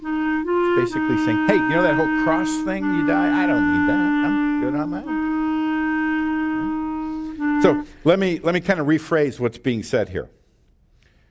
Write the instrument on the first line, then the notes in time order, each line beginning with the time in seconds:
clarinet
0.00 D#4
0.44 F4
0.88 D#4
2.78 D4
5.03 D#4
7.36 D4